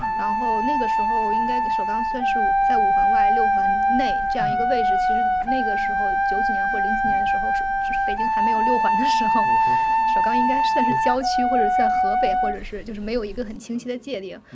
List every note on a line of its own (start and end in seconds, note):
0.00 2.18 A5
2.18 4.34 G5
4.34 5.43 F#5
5.45 8.16 G5
8.16 11.16 A5
11.20 12.57 F#5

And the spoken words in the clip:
然后那个时候应该首钢算是五在五环外六环内这样一个位置。其实那个时候九几年或者零几年的时候，是是北京还没有六环的时候，首钢应该算是郊区或者算河北，或者是就是没有一个很清晰的界定。